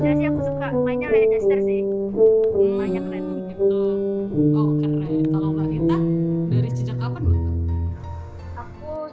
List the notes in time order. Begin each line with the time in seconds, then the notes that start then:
0.00 D4
0.36 C#4
0.71 B3
1.08 A3
1.41 G3
2.16 A3
2.53 G3
2.86 F#3
3.58 G3
4.33 D3
5.04 D#3
5.78 E3
6.50 B2
7.22 E2